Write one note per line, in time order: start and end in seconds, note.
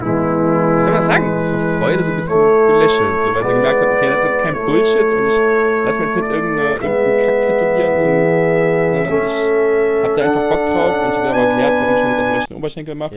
0.00 2.28 E3
0.00 2.26 G#3
0.00 1.14 B3
0.00 1.13 E4
1.14 7.93 E4
1.14 2.27 B4
2.26 3.39 A3
2.26 3.40 C#5
3.39 4.53 G#3
3.39 4.54 B3
3.39 4.53 D5
4.53 6.79 A3
4.53 6.80 A3
4.53 6.21 C#5
6.21 6.78 D5
6.80 7.93 G#3
6.80 9.07 B3
6.80 10.20 E5
7.93 9.06 E3
7.93 9.08 G#4
9.07 10.21 A3
9.07 10.21 C#4
9.07 11.33 A4
10.20 10.77 D4
10.20 12.46 D4
10.20 11.33 F#5
10.78 11.34 C#4
11.33 12.46 B3
11.33 12.46 B4
11.33 12.46 G#5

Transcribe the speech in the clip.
wie soll man das sagen? So vor Freude so ein bisschen gelächelt, so, weil sie Mhm. gemerkt hat, okay, das ist jetzt kein Bullshit und ich lass mir jetzt nicht irgendeine, irgendeinen Kack tätowieren und, sondern ich hab da einfach Bock drauf und ich habe ihr auch erklärt, warum ich mir das auf dem rechten Oberschenkel mache.